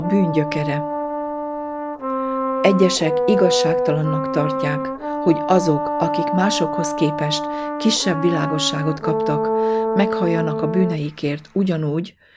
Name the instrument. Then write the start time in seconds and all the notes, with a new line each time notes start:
trombone
0.00 D4
1.99 C4
3.01 B3
4.00 C4
4.99 D4
8.00 C#4
8.99 A3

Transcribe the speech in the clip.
bűngyökere. Egyesek igazságtalannak tartják, hogy azok, akik másokhoz képest kisebb világosságot kaptak, meghalljanak a bűneikért ugyanúgy,